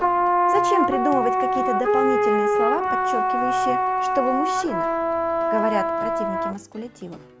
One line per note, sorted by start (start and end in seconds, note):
0.00 0.90 F4
0.90 1.84 F#4
1.84 2.77 G#4
2.78 4.66 F#4
4.66 6.53 E4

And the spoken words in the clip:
Зачем придумывать какие-то дополнительные слова, подчеркивающие, что вы мужчина, говорят противники маскулятивов.